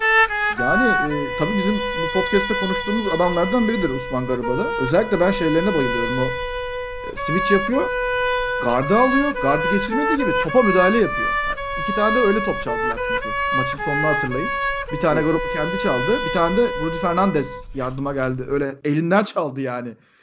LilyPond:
\new Staff \with { instrumentName = "oboe" } { \time 4/4 \tempo 4 = 109 a'8 gis'8 fis'4 b'2~ | b'1 | ais'4 b'2.~ | b'4 cis''4 b'2 |
cis''4 b'4 a'8 b'8 cis''4 | d''4 cis''2 a'8 b'8 | cis''4 gis'4 cis''4 b'4~ | b'1 | }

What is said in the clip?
Yani e, tabii bizim bu podcast'te konuştuğumuz adamlardan biridir Osman Gariba'da. Özellikle ben şeylerine bayılıyorum. O switch yapıyor. Gardı alıyor. Gardı geçirmediği gibi topa müdahale yapıyor. Yani iki tane de öyle top çaldılar çünkü. Maçın sonunu hatırlayın. Bir tane Evet. Garoba kendi çaldı. Bir tane de Rudy Fernandez yardıma geldi. Öyle elinden çaldı yani